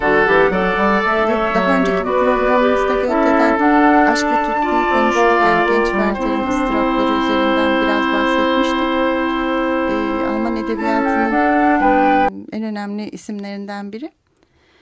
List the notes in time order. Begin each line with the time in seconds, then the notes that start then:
0.00 D3 F#4 A4 F#5
0.26 E3 G4
0.49 F#3 A4 D5
0.76 G3
1.03 A3 E5
1.27 C#5
1.53 F#3
1.80 G4
2.03 B3 F#4 B4 D5
2.59 G4
3.06 C#4 E4 A4 E5
3.58 D4 F#5
4.10 A5
4.61 F4 D5
4.89 C4
5.13 A#3 F5
5.39 A3
5.64 A#3 G5
5.92 G3
6.13 C4 E4 C5
6.43 D4
6.67 E4
10.76 C#4 A4 A5
11.03 G5
11.29 D4 F#5
11.80 B3 B4 G5